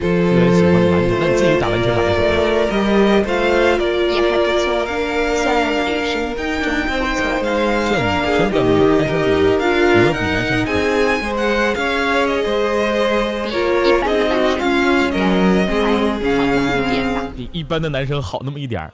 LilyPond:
<<
  \new Staff \with { instrumentName = "violin" } { \time 4/4 \tempo 4 = 111 c''2. d''4~ | d''4 dis''4 f''4 d''4~ | d''4 f''2~ f''8. g''16~ | g''4.~ g''16 f''2 dis''16~ |
dis''4.~ dis''16 f''4 fis''4 gis''16~ | gis''4 fis''8. f''4 dis''4~ dis''16~ | dis''4 cis''4 dis''4 f''4 | dis''2 f''2 | }
  \new Staff \with { instrumentName = "violin" } { \time 4/4 a'2 c''4 ais'4~ | ais'2 c''4 ais'4~ | ais'1~ | ais'8. c''2 ais'8 gis'8 g'16~ |
g'8. ais'2. gis'16~ | gis'8. c''4 cis''4~ cis''16 c''4~ | c''4 ais'4 gis'8 fis'8 f'4 | ais'4 gis'2. | }
  \new Staff \with { instrumentName = "viola" } { \time 4/4 f'1~ | f'4 g'4 f'2~ | f'4 d'2~ d'8. dis'16~ | dis'2~ dis'8. d'4 dis'16~ |
dis'8. g'4 f'4 dis'4~ dis'16~ | dis'8. gis'2.~ gis'16~ | gis'4 f'4 dis'4 cis'4~ | cis'4 c'4 cis'4 c'4 | }
  \new Staff \with { instrumentName = "cello" } { \time 4/4 f2 a4 ais4 | a4 g4 a4 ais4~ | ais2.~ ais8. dis'16~ | dis'16 d'8 c'8 ais8 gis4 ais4 dis16~ |
dis8. dis'4 d'4 dis'4 c'16~ | c'8. gis4 cis'4~ cis'16 gis4~ | gis4 ais4 c'4 cis'4 | fis4 gis4 cis2 | }
>>